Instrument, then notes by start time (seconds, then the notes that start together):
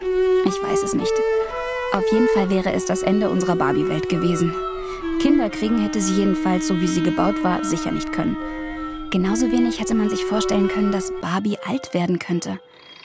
viola
0.01 F#4
0.47 G4
1.00 A4
1.49 B4
1.96 A4
2.44 F#4
5.01 E4
5.49 D#4
9.27 E4
9.77 F#4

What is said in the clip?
Ich weiß es nicht. Auf jeden Fall wäre es das Ende unserer Barbie-Welt gewesen. Kinder kriegen hätte sie jedenfalls, so wie sie gebaut war, sicher nicht können. Genauso wenig hätte man sich vorstellen können, dass Barbie alt werden könnte.